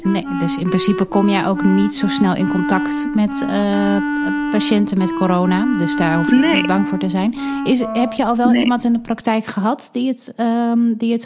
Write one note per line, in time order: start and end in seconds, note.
0.00 0.20 E4
0.20 0.62 C#4
0.62 1.05 F#4
1.08 1.50 E4
1.50 1.93 D4
1.93 2.35 C#4
2.35 3.22 D4
3.23 3.66 C#4
3.68 4.94 D4
4.94 5.37 E4
5.38 7.32 D4
7.32 7.75 C#4
7.76 8.19 A3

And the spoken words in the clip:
Nee, nee, dus in principe kom jij ook niet zo snel in contact met uh, patiënten met corona. Dus daar hoef je niet bang voor te zijn. Is, heb je al wel iemand in de praktijk gehad die het, um, die het